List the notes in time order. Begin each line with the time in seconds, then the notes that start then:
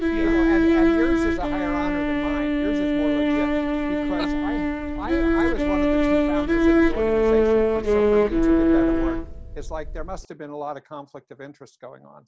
0.00 E4
1.41 D4
5.08 E4
5.57 D4
6.48 E4
6.95 A3
7.84 G#3
8.31 E3